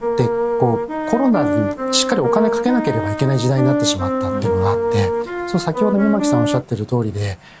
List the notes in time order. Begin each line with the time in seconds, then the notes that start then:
0.01 A#3
0.88 D#4
1.32 D4
1.76 C4
2.22 A#3
2.65 D#4
3.55 D4
3.98 C4
4.43 A#3
5.25 F4
5.73 B3
5.96 C#4
6.17 D4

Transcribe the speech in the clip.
てこうコロナにしっかりお金かけなければいけない時代になってしまったっていうのがあって、うん、そう先ほど三巻さんおっしゃってる通りで